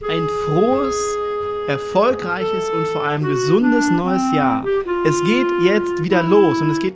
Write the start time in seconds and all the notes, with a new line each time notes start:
0.01 G#4
2.37 A4
3.20 F#4
3.59 D4
4.02 C4
4.63 G4
4.84 F4
6.07 E4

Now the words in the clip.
ein frohes, erfolgreiches und vor allem gesundes neues Jahr. Es geht jetzt wieder los und es geht